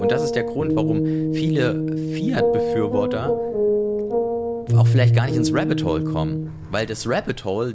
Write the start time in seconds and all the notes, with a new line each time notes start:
0.00 A#3
0.59 D#3
2.37 A#3
2.90 B3
3.24 A#3
3.52 G#3
4.10 A#3
4.68 A#2
5.27 D#3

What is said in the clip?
Und das ist der Grund, warum viele Fiat-Befürworter auch vielleicht gar nicht ins Rabbit Hole kommen. Weil das Rabbit Hole